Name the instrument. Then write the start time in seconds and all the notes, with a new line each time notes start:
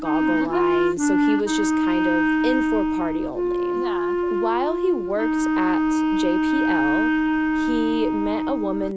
clarinet
0.00 D#4
0.49 F4
0.95 D4
1.43 D#4
3.30 F4
5.15 D#4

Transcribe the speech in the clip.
goggle lines. So he was just kind of in for party only. Yeah. While he worked at JPL, he met a woman